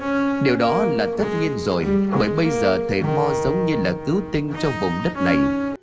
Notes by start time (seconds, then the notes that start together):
0.00 C#4
0.59 A#3
1.21 G#3
1.82 G3
2.15 G#3
2.42 A#3
3.02 D#3
4.54 D#4
5.15 C#4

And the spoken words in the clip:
Điều đó là tất nhiên rồi Bởi bây giờ thầy Mo giống như là cứu tinh cho vùng đất này.